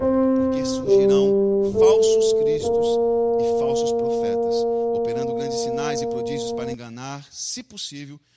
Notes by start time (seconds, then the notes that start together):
0.00 C4
0.85 G3
1.73 A3
2.62 A#3